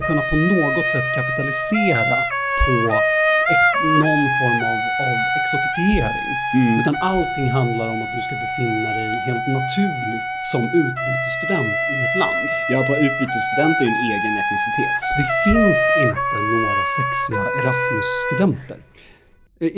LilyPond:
\new Staff \with { instrumentName = "trumpet" } { \time 4/4 \tempo 4 = 104 dis''2. f''4 | cis''4 dis''4 f''8 cis''8 gis''4 | fis''2 gis''2 | fis''1~ |
fis''2. e''4~ | e''2. fis''4 | gis''2 fis''8 e''8 dis''4 | cis''2 b'2 | }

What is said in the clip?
kunna på något sätt kapitalisera på någon form av, av exotifiering. Utan allting handlar om att du ska befinna dig helt naturligt som utbytesstudent i ett land. Ja, att vara utbytesstudent är ju en egen etnicitet. Det finns inte några sexiga Erasmus-studenter. Är,